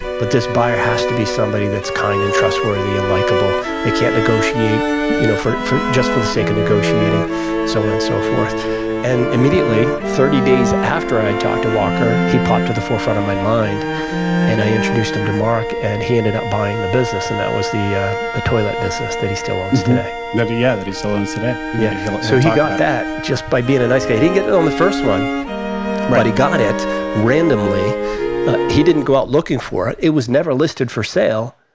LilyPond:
<<
  \new Staff \with { instrumentName = "violin" } { \time 4/4 \tempo 4 = 66 d''2 cis''4 d''4 | e''4 fis''4 e''4 d''4 | cis''2 d''4 e''4 | f''2. g''4~ |
g''4 f''2.~ | f''2. g''4~ | g''2 dis''4 f''4 | dis''4 cis''4 c''4 ais'4 | }
  \new Staff \with { instrumentName = "violin" } { \time 4/4 b'2 cis''4 b'4 | a'2 b'4 gis'4 | a'2 f'4 g'4 | f'4 a'4 ais'2~ |
ais'1~ | ais'1~ | ais'2 gis'2 | ais'2 gis'2 | }
  \new Staff \with { instrumentName = "viola" } { \time 4/4 fis'2 g'4 fis'4 | e'4 d'4 b4 e'4~ | e'2 a4 ais4 | c'2 d'4 dis'4~ |
dis'4 d'2.~ | d'2. dis'4~ | dis'2. cis'4 | ais4 dis'2 f'4 | }
  \new Staff \with { instrumentName = "cello" } { \time 4/4 b2 ais4 b4 | cis'4 d'4 gis4 e4 | a4 a,4 d4 g4 | a4 f4 ais4 dis8 f8 |
g8 dis8 ais2.~ | ais2. dis'4~ | dis'2 c'4 cis'4 | g2 gis4 cis4 | }
>>